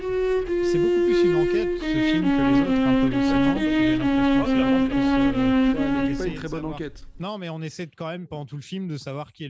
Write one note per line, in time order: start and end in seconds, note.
0.00 0.44 F#4
0.47 1.79 F4
1.81 2.22 D#4
2.22 2.65 C#4
2.65 3.09 C4
3.12 3.56 C#4
3.56 4.00 D#4
4.01 4.44 C#4
4.44 4.88 C4
4.91 5.33 C#4
5.33 5.75 C4
5.75 6.19 C#4